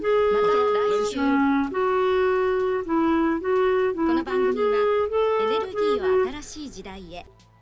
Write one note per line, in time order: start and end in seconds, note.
0.00 1.12 G#4
1.12 1.69 C#4
1.71 2.84 F#4
2.84 3.40 E4
3.40 3.93 F#4
3.93 4.21 E4
4.27 4.53 F#4
4.53 5.09 G#4
5.09 5.65 A4
5.72 5.98 G#4
5.98 6.27 F#4